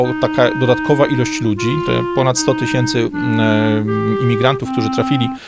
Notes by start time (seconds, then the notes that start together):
0.00 D#4
1.54 F4
2.31 D#4
3.10 D4
3.84 G4
4.61 C4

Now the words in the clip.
taka dodatkowa ilość ludzi, te ponad 100 tysięcy e, imigrantów, którzy trafili